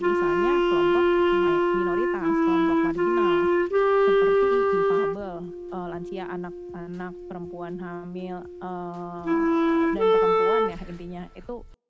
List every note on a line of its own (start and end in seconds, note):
0.00 2.20 F4
2.20 2.94 E4
2.94 3.68 F4
3.70 5.16 G4
5.16 9.23 F4
9.23 9.97 E4
9.97 10.71 A4